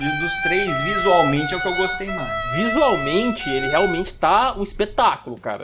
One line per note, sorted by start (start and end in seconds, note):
0.00 0.66 G5
0.66 1.34 E5
1.35 2.03 F#5
2.07 3.38 E5
3.38 4.06 F#5